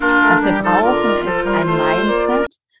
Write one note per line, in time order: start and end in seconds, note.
0.00 0.21 A#3
0.00 0.61 D4
0.00 0.41 F4
0.00 0.61 A#4
0.21 0.41 A3
0.41 0.83 G3
0.41 0.63 G4
0.61 0.81 D#4
0.61 0.83 A4
0.61 0.82 C5
0.81 1.04 D3
0.81 2.46 F4
0.81 1.24 A#4
0.81 1.23 D5
1.04 1.23 D#3
1.23 1.44 F3
1.23 1.44 A4
1.23 2.06 C5
1.44 1.65 G3
1.44 1.64 A#4
1.65 2.06 A3
1.65 2.28 C5
2.06 2.47 A#3
2.06 2.47 D5
2.29 2.47 A#4